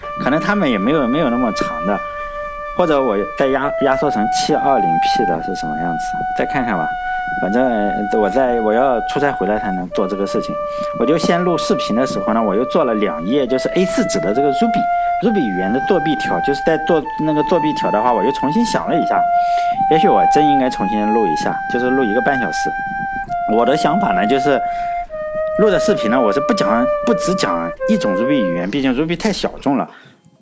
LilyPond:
\new Staff \with { instrumentName = "flute" } { \time 4/4 \tempo 4 = 67 d''1 | e''8 fis''8 g''4 fis''2~ | fis''2. d''4~ | d''2. e''4 |
f''4 g''2 a''4~ | a''4 f''4 g''4 gis''4 | g''2 f''2 | dis''4 d''2 c''4 | }